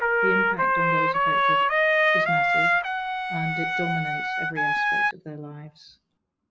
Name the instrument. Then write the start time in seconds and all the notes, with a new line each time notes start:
trumpet
0.00 A#4
0.57 C5
1.13 C#5
1.69 D#5
2.25 F5
2.84 F#5
4.55 G#5